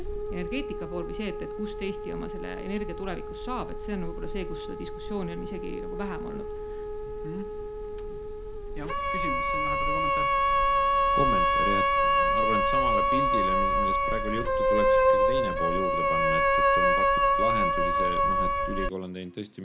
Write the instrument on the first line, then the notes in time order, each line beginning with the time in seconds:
viola
0.00 G#4
8.89 C#5
14.45 C5
15.56 C#5